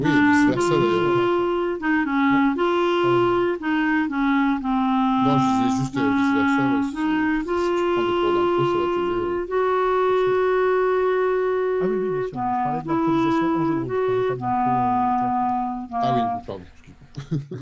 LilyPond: \new Staff \with { instrumentName = "clarinet" } { \time 4/4 \tempo 4 = 117 d'4 f'2~ f'8 dis'8 | cis'4 f'2 dis'4 | cis'4 c'2~ c'8 cis'8~ | cis'4. dis'4 f'4.~ |
f'2~ f'8 fis'4.~ | fis'1 | b4 e'2 fis'4 | b2. ais4 | }